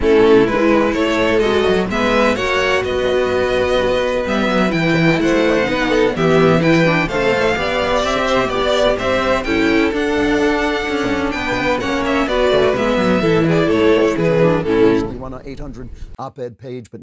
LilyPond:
<<
  \new Staff \with { instrumentName = "violin" } { \time 4/4 \tempo 4 = 127 a'4 b'4 cis''4 dis''4 | e''4 fis''4 dis''2~ | dis''4 e''4 g''4 fis''4~ | fis''4 e''4 g''4 f''4~ |
f''4 e''4 d''4 e''4 | g''4 fis''2. | g''4 fis''8 e''8 d''4 e''4~ | e''8 d''8 cis''4 b'4 a'4 | }
  \new Staff \with { instrumentName = "violin" } { \time 4/4 e'2 a'2 | b'4 cis''4 b'2~ | b'2. c''4 | b'8 a'8 g'4 b'4 c''4 |
d''4. c''8 d''4 c''4 | a'1 | b'4 cis''4 b'2 | a'8 gis'8 a'4 gis'4 e'4 | }
  \new Staff \with { instrumentName = "viola" } { \time 4/4 cis'4 e'2 fis'4 | b4 fis'2.~ | fis'4 b4 e'2 | dis'4 b4 e'8 d'8 a'4 |
g'1 | e'4 d'2.~ | d'4 cis'4 fis'4 b4 | e'2~ e'8 d'8 cis'4 | }
  \new Staff \with { instrumentName = "cello" } { \time 4/4 a4 gis4 a4 gis8 fis8 | gis4 ais4 b2~ | b4 g8 fis8 e4 a4 | b4 e2 a4 |
b4 c'4 b4 c'4 | cis'4 d'2 cis'4 | b4 ais4 b8 a8 gis8 fis8 | e4 a4 e4 a,4 | }
>>